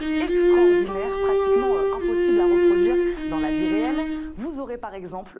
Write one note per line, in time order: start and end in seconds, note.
0.00 0.27 D#4
0.27 0.85 F4
0.87 2.00 G4
2.00 3.15 F4
3.16 4.32 D#4